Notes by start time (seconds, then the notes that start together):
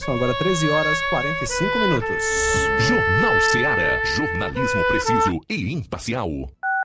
0.01 C#5
1.49 B4
2.00 A4
4.55 B4
5.04 A4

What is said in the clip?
São agora 13 horas 45 minutos. Jornal Seara. Jornalismo preciso e imparcial.